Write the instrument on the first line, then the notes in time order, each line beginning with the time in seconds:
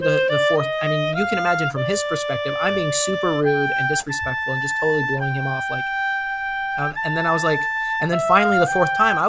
clarinet
0.00 C5
0.29 D5
0.56 D#5
1.14 F5
1.75 D5
3.44 G5
4.08 A5
5.19 G5
6.94 A5
8.10 E5
8.37 F5
8.66 G5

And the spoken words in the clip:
the, the fourth, I mean, you can imagine from his perspective, I'm being super rude and disrespectful and just totally blowing him off. Like, um, and then I was like, and then finally, the fourth time, I